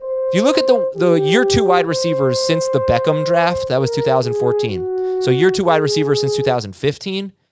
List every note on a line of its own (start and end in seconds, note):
0.00 0.94 C5
0.94 1.86 G4
1.86 3.74 C5
3.75 4.21 A#4
4.21 4.68 G#4
4.68 5.62 F#4
5.62 6.56 G#4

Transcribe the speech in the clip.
If you look at the the year two wide receivers since the Beckham draft, that was 2014. So year two wide receivers since 2015